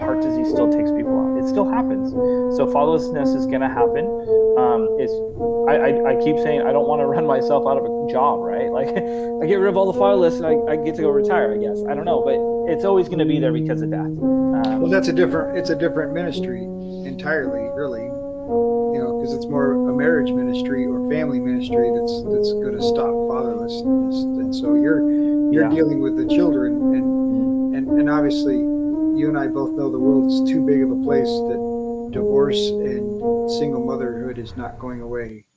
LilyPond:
\new Staff \with { instrumentName = "tuba" } { \time 4/4 \tempo 4 = 56 dis'8 d'8 c'4 b4 c'8 ais8 | a4 ais2.~ | ais4~ ais16 b8 ais8 gis4 ais8.~ | ais16 dis4 c'4 cis'4 fis8.~ |
fis16 cis'4 ais4 b4.~ b16~ | b16 ais8 gis8 ais4 c'8. d'4 | dis'8 d'8 c'4 d'4 dis'4 | c'4 ais4 gis4 ais4 | }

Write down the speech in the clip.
Heart disease still takes people out. It still happens. So fatherlessness is going to happen. Um, it's I, I, I, keep saying I don't want to run myself out of a job, right? Like I get rid of all the fatherless and I, I get to go retire, I guess. I don't know, but it's always going to be there because of death. Um, well, that's a different, it's a different ministry entirely, really you know, because it's more a marriage ministry or family ministry that's that's going to stop fatherlessness. And so you're you're yeah. dealing with the children, and mm-hmm. and and obviously you and I both know the world's too big of a place that divorce and single motherhood is not going away